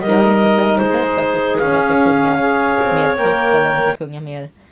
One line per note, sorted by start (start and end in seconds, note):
0.00 0.79 G3
0.00 1.61 D#4
0.00 0.81 A#4
0.00 0.77 D#5
0.77 1.59 G#3
0.77 1.56 C5
0.84 2.38 G#4
1.58 2.79 C#4
1.58 2.38 C#4
1.58 3.16 F5
2.38 3.15 G#4
2.38 3.95 C#5
2.80 3.17 C4
3.15 3.95 A#3
3.15 3.94 A#4
3.15 3.95 G5